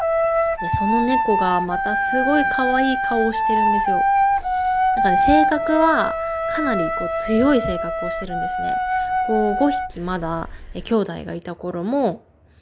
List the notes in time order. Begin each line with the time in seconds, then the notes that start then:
0.00 E5
0.57 A5
1.69 G5
3.32 A5
3.85 G5
4.42 F#5
4.96 G5
5.51 E5
8.26 F#5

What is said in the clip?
で、その猫がまたすごい可愛い顔をしてるんですよ。なんかね、性格はかなりこう強い性格をしてるんですね。こう5匹まだえ兄弟がいた頃も、